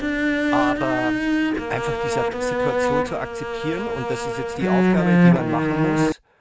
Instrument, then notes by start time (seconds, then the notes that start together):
cello
0.00 D4
0.76 D#4
1.57 A#3
2.32 B3
3.06 A#3
4.60 F#3
4.97 F3
5.37 D#3